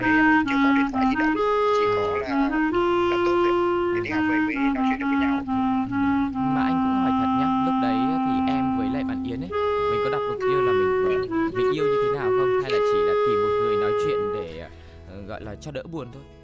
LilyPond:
\new Staff \with { instrumentName = "clarinet" } { \time 4/4 \tempo 4 = 133 dis'4 cis'4 c'8 dis'8 gis'4~ | gis'4 cis'8 dis'8 f'2~ | f'4 dis'4 cis'8 c'8 cis'4 | c'4 cis'4 c'2~ |
c'1~ | c'4 gis'2 fis'4~ | fis'4 e'8 fis'8 gis'4 fis'4 | gis'1 | }